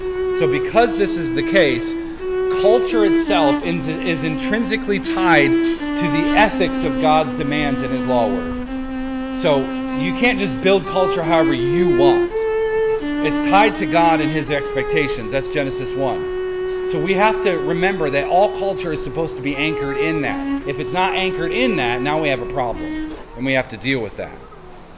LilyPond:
\new Staff \with { instrumentName = "viola" } { \time 4/4 \tempo 4 = 83 fis'4 e'2 fis'4 | e'8 d'8 c'2 e'4 | d'4 c'4 b2 | c'2. g'8 e'8 |
f'4 a'4 d'4 dis'4 | gis'4 fis'2.~ | fis'2. gis'4 | cis'8 fis'2. dis'8 | }